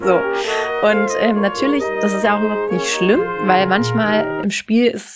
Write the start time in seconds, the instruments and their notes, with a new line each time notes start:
0.00 tuba A#3, trombone C#4, horn F4, trumpet A#4
0.22 horn G4
0.43 trombone F#4, horn A4, trumpet D#5
0.65 horn A#4
0.86 tuba A3, trombone F4, horn C5, trumpet F5
1.09 trumpet D#5
1.35 tuba A#3, horn A#4, trumpet C#5
1.57 tuba G#3
1.78 tuba G3, trombone D#4, trumpet D#5
2.23 tuba G#3, horn G#4, trumpet C5
2.68 tuba A#3, trombone C#4, trumpet C#5
2.91 trombone D#4, horn G4
3.12 tuba F3, trombone F4, horn G#4, trumpet C5
3.34 tuba D#3
3.58 tuba C#3, trumpet A#4
3.78 tuba A#2
4.03 tuba D#3, trombone D#4, horn G4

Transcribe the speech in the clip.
So. Und ähm, natürlich, das ist ja auch überhaupt nicht schlimm, weil manchmal im Spiel ist